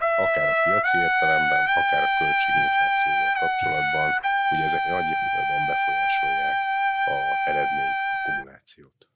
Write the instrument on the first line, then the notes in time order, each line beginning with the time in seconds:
trumpet
0.00 E5
0.83 F#5
1.67 G5
3.35 F#5
4.23 G5